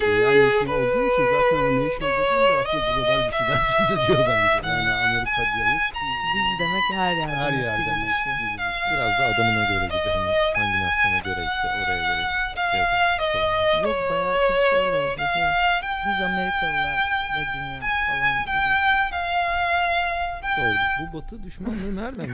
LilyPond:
\new Staff \with { instrumentName = "violin" } { \time 4/4 \tempo 4 = 91 gis'4 b'2 cis''4 | dis''4 e''4 dis''8 e''8 fis''4 | gis''4 ais''4 b''8 ais''8 gis''4~ | gis''4 f''2 dis''4 |
gis''4 fis''2 f''4 | dis''4 cis''2 f''4 | g''2. gis''4 | g''4 f''2 g''4 | }